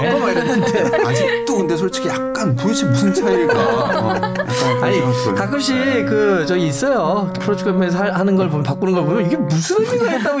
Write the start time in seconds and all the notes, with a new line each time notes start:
0.00 A#3
1.90 C4
2.55 C#4
3.19 A#3
3.84 F#3
4.46 B3
5.44 G#3
5.74 C#4
6.38 C#3
7.02 F#3
8.90 F3